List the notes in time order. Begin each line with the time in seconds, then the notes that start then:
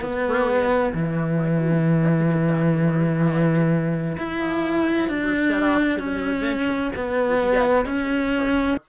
0.00 B3
0.93 E3
4.17 E4
5.08 D4
5.98 C#4
6.95 B3
7.85 C#4